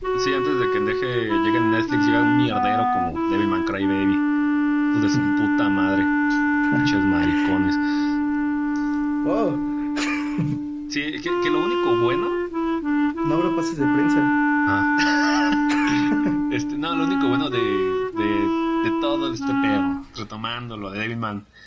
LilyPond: \new Staff \with { instrumentName = "clarinet" } { \time 4/4 \tempo 4 = 96 fis'2 e'4 d'4 | b4 e'4 d'2~ | d'1~ | d'1~ |
d'2 f'2 | e'8 d'8 e'4 d'2~ | d'2. cis'4 | fis'4 e'2 cis'4 | }